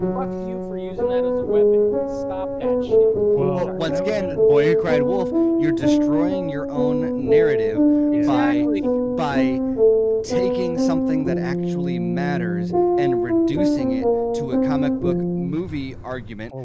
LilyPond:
\new Staff \with { instrumentName = "tuba" } { \time 4/4 \tempo 4 = 124 fis2 b4 gis4 | cis'4. b8 a8 gis8 fis4 | cis'4 a4 b4 e'4 | d'4 cis'4 b4 a4 |
d'2~ d'16 b4 c'8.~ | c'16 a4 b4 c'4 f8.~ | f2~ f16 f'4~ f'16 e'8 | d'8 c'8 ais4 c'4 f4 | }